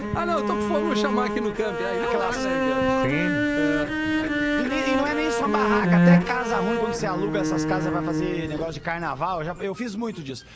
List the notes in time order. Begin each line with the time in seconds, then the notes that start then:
0.00 G#3
1.55 A#3
2.34 C4
3.09 D4
3.87 D#4
4.27 D4
4.67 C4
5.06 A#3
5.45 G#3
5.83 F3
6.21 A#3
7.00 D#3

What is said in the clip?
Ah, não, eu tô com fome, vou chamar aqui no camping. Aí não Aquelas- dá, né, cara? Sim. E, nem- e não é nem só barraca, até casa ruim, quando você aluga essas casas, vai fazer negócio de carnaval. Eu, já, eu fiz muito disso.